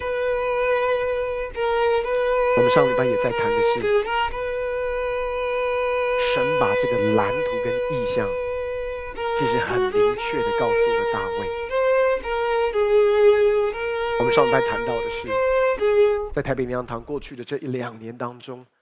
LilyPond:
\new Staff \with { instrumentName = "violin" } { \time 4/4 \tempo 4 = 118 b'2. ais'4 | b'2~ b'8 ais'4 gis'8 | ais'8 b'2.~ b'8~ | b'1~ |
b'2 ais'4 fis'8 gis'8 | ais'2. c''4 | ais'4 gis'2 ais'4~ | ais'2 c''4 gis'4 | }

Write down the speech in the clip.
我们上礼拜也在谈的是，神把这个蓝图跟意象，其实很明确的告诉了大卫。我们上礼拜谈到的是，在太平洋堂过去的这一两年当中。